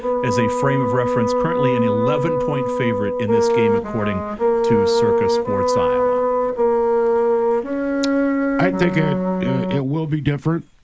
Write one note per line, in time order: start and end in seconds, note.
0.00 3.26 B3
3.26 3.81 A#3
3.82 4.37 G#3
4.38 5.43 A#3
5.43 6.53 B3
6.56 7.63 A#3
7.63 8.71 C#4
8.71 9.80 F#3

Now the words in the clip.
as a frame of reference, currently an 11 point favorite in this game, according to Circa Sports Iowa. I think it uh, it will be different